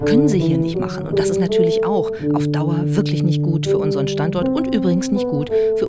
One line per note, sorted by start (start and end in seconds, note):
0.00 0.36 D3
0.39 0.73 E3
0.73 1.10 F#3
1.11 1.47 G3
1.47 2.20 A3
2.20 3.64 D3
3.64 4.37 G3
4.41 5.14 C4
5.14 5.49 B3
5.49 5.85 A3